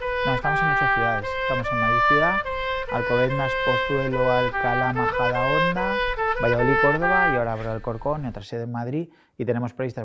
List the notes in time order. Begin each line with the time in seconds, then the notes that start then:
0.00 B4
0.42 G4
1.22 C5
1.63 D5
2.44 C5
2.87 B4
3.28 C5
4.11 B4
4.52 G4
4.94 A4
5.12 B4
5.33 C5
5.75 B4
6.16 A4
6.35 B4
6.57 A4
7.00 G4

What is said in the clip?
No, estamos en ocho ciudades. Estamos en Madrid ciudad, Alcobendas, Pozuelo, Alcalá, Majada Honda, Valladolid, Córdoba y ahora abro el Corcón y otra sede en Madrid y tenemos previstas